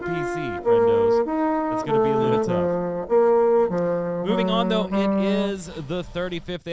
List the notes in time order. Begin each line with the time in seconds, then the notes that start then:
0.00 F4
0.64 A#3
1.25 D#4
1.86 A3
2.45 F3
3.08 A#3
3.69 F3
4.27 F#3
4.90 G3